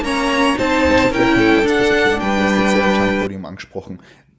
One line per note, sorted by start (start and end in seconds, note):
0.00 0.54 A#3
0.00 0.56 C#4
0.00 0.58 C#5
0.00 0.57 A#5
0.56 1.10 C4
0.56 1.10 D#4
0.56 1.10 C5
0.56 1.12 A5
1.10 1.62 C#4
1.10 1.64 E4
1.10 1.37 A#4
1.10 1.67 G5
1.37 2.18 A4
1.62 2.17 D4
1.62 3.26 D4
1.69 2.19 F#5
2.19 3.27 G3
2.19 3.27 B4
2.19 3.27 G5